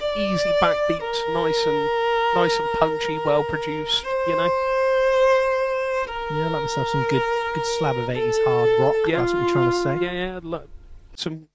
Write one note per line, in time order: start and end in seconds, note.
0.00 0.99 D5
0.99 4.04 A#4
4.04 6.06 C5
6.06 8.10 A#4
8.14 9.12 A4
9.12 10.14 F4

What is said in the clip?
easy backbeats, nice and nice and punchy, well produced? You know. Yeah, I like myself some good good slab of 80s hard rock. Yeah. That's what you're trying to say. Yeah, yeah. Look, some